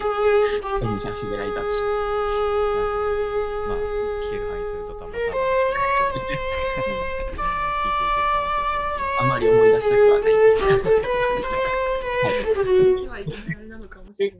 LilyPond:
\new Staff \with { instrumentName = "viola" } { \time 4/4 \tempo 4 = 147 gis'4. g'8 gis'2~ | gis'1~ | gis'1~ | gis'8 ais'8 c''4 cis''4 c''4~ |
c''2 d''2~ | d''2 cis''4 a'4 | gis'4 a'4 g'8 a'8 b'4 | c''4. b'4 a'16 g'16 fis'4 | }